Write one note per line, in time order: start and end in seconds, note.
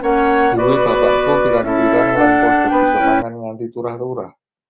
0.00 0.55 A#3
0.00 0.54 C#4
0.00 0.56 C#5
0.00 0.56 F#5
0.55 1.61 B3
0.55 1.62 F#4
0.55 1.65 B4
0.55 1.63 D5
1.61 2.15 C#4
1.61 2.15 E4
1.61 2.70 A4
1.61 2.16 E5
2.15 2.96 D4
2.15 2.70 D4
2.15 2.68 F#5
2.68 2.97 B3
2.68 3.22 B4
2.68 3.22 G5
2.96 3.22 C#4
2.96 3.22 E4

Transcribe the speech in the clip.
Buruhe bapakku pirang-pirang lan padha bisa mangan nganti turah-turah.